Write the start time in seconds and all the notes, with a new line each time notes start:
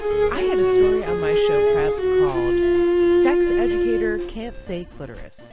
0.00 G#4
0.36 F#4
1.02 G#4
1.97 F#4
2.32 F4